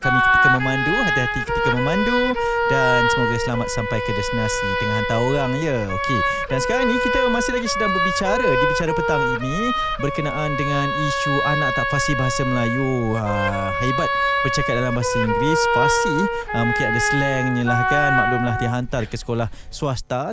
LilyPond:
\new Staff \with { instrumentName = "oboe" } { \time 4/4 \tempo 4 = 102 fis'4 gis'4. ais'8 b'4 | ais'2 b'2~ | b'2 cis''4 b'4~ | b'4 cis''4 b'4 ais'4 |
dis''4 cis''2.~ | cis''2~ cis''8 c''8 cis''4~ | cis''4. b'8 ais'2 | gis'2 fis'2 | }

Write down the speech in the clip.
kami ketika memandu hati-hati ketika memandu dan semoga selamat sampai ke destinasi tengah hantar orang ya. Okey. Dan sekarang ni kita masih lagi sedang berbicara di bicara petang ini berkenaan dengan isu anak tak fasih bahasa Melayu. Ha, hebat bercakap dalam bahasa Inggeris. Fasih ha, mungkin ada slangnya lah kan. Maklumlah dia hantar ke sekolah swasta.